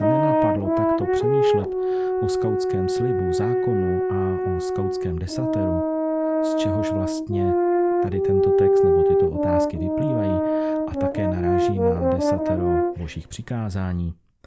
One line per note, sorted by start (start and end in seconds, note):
0.00 0.59 D#4
0.63 1.00 E4
1.00 1.20 F#4
1.20 1.61 G#4
1.61 5.26 F#4
5.27 7.29 D#4
7.29 8.10 F4
8.11 9.32 G4
9.32 9.73 D4
9.74 10.91 D#4
10.91 11.11 C#4
11.14 11.34 D#4
11.35 11.75 F4
11.75 11.95 A#3
11.99 12.17 C4
12.17 12.36 D4
12.36 12.56 D#4
12.56 12.96 F4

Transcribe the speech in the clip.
nenapadlo takto přemýšlet o skautském slibu, zákonu a o skautském desateru, z čehož vlastně tady tento text nebo tyto otázky vyplývají a také naráží na desatero božích přikázání,